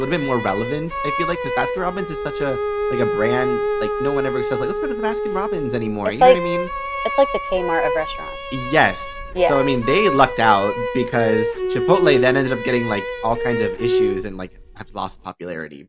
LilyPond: \new Staff \with { instrumentName = "viola" } { \time 4/4 \tempo 4 = 135 b'2 cis''4 b'4 | gis'1~ | gis'1~ | gis'2 c''4 cis''4~ |
cis''4 b'4 cis''2~ | cis''4 b'4 cis''4 b'4~ | b'4 ais'4 fis'2 | b'2 ais'4 fis'4 | }